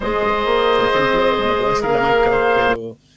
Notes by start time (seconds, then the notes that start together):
0.00 G#3 G#4 C5 D#5
0.45 A#3
0.92 C4
1.38 G#3
1.81 A#3 A#4 F5
2.31 C5